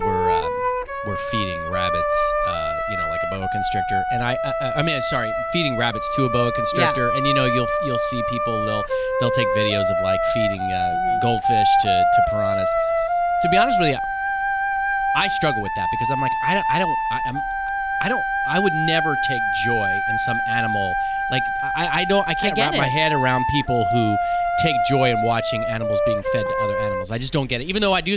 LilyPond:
\new Staff \with { instrumentName = "flute" } { \time 4/4 \tempo 4 = 71 a'8 b'8 cis''4 d''4 e''4 | fis''4 e''2 d''4~ | d''2~ d''8 c''4 e''8~ | e''8 fis''4 g''8 f''8 e''4 f''8~ |
f''8 g''2 a''4.~ | a''8 g''2.~ g''8~ | g''2. a''4 | f''2 e''8 d''8 c''4 | }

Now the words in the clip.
were um, were feeding rabbits, uh, you know, like a boa constrictor, and I, I I mean, sorry, feeding rabbits to a boa constrictor, and you know, you'll you'll see people they'll they'll take videos of like feeding uh, goldfish to to piranhas. To be honest with you, I struggle with that because I'm like I don't I don't I, I'm I don't I would never take joy in some animal like I, I don't I can't get wrap my head around people who take joy in watching animals being fed to other animals. I just don't get it. Even though I do